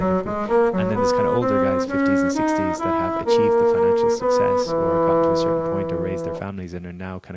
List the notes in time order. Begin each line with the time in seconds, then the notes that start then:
0.00 F#3
0.25 G#3
0.48 A#3
0.72 F#3
0.94 B3
1.40 C4
1.87 C#4
2.34 D#4
2.79 E4
3.25 A#3
4.19 B3
4.65 E3